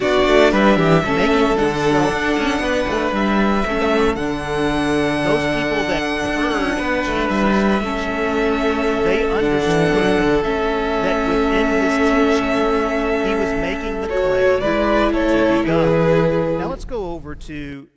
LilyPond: <<
  \new Staff \with { instrumentName = "violin" } { \time 4/4 \tempo 4 = 115 d''4 e''2 fis''4~ | fis''2 e''2 | fis''1~ | fis''2 e''2~ |
e''2 fis''2 | e''1~ | e''2. cis''4 | d''4 cis''4 b'2 | }
  \new Staff \with { instrumentName = "violin" } { \time 4/4 fis'4 b'8 g'8 a'2~ | a'4 b'2 a'4~ | a'1~ | a'4 b'2 a'4~ |
a'1~ | a'1~ | a'1 | b'4 a'4 gis'2 | }
  \new Staff \with { instrumentName = "viola" } { \time 4/4 d'2 cis'4 d'4~ | d'2. cis'4 | d'1~ | d'2. cis'4~ |
cis'2 d'2 | cis'1~ | cis'2. fis'4 | e'1 | }
  \new Staff \with { instrumentName = "cello" } { \time 4/4 b8 a8 g8 e8 a4 d4 | d'8 cis'8 b8 a8 g4 a4 | d1 | d'8 cis'8 b8 a8 g4 a4~ |
a2 d8 e8 fis8 d8 | a1~ | a1 | gis4 a4 e2 | }
>>